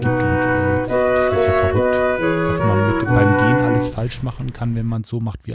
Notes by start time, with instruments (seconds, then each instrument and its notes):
0.00 tuba B2, clarinet D#4, oboe F#4, flute B4
0.87 tuba B3, clarinet F#4, oboe B4, flute D#5
1.29 tuba A#3, oboe C#5, flute E5
1.74 tuba B3, oboe B4, flute D#5
2.18 tuba E3, clarinet G#4, flute C#5
2.59 tuba F#3, clarinet F#4, oboe A#4
2.85 clarinet E4
3.04 tuba B2, clarinet D4, oboe F#4, flute B4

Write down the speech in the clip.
gibt und äh, das ist ja verrückt, was man mit beim Gehen alles falsch machen kann, wenn man es so macht wie